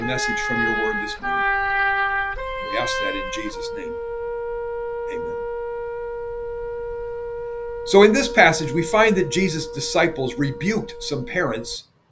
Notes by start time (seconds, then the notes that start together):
0.00 G#4
1.22 G4
2.36 C5
3.52 A#4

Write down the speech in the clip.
message from your word this morning. We ask that in Jesus' name. Amen. So, in this passage, we find that Jesus' disciples rebuked some parents